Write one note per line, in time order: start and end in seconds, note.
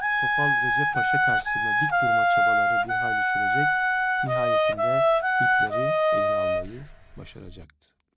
0.00 0.93 G#5
0.93 1.41 F#5
1.44 1.90 G#5
1.90 2.85 F5
2.87 4.26 F#5
4.26 4.74 D#5
4.77 5.21 E5
5.21 5.69 F#5
5.69 6.63 D#5